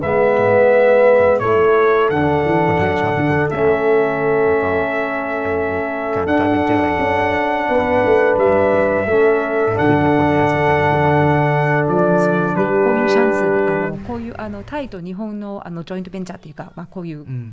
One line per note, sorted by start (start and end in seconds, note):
0.00 1.41 G#3
0.00 1.43 B3
0.00 1.40 B4
0.00 1.39 E5
1.39 2.09 A3
1.39 2.12 E4
1.39 7.69 A4
1.39 2.09 C#5
2.09 2.44 D3
2.09 3.51 D4
2.09 3.49 F#5
2.45 2.79 E3
2.79 3.14 F#3
3.14 3.49 D3
3.50 6.26 A3
3.50 6.28 C#4
3.50 6.26 E5
6.26 6.95 D4
6.26 9.07 D4
6.26 8.36 F#5
6.98 7.68 C#4
7.68 8.03 B3
7.68 9.06 B4
8.05 8.37 A3
8.37 9.05 G3
8.37 9.77 E5
9.05 9.75 A3
9.05 9.73 C#4
9.05 12.55 A4
9.73 11.87 D3
9.73 13.92 D4
9.73 11.86 F#5
11.87 12.57 F3
11.87 12.56 D5
12.55 13.97 G3
12.55 13.94 G4
12.55 13.95 B4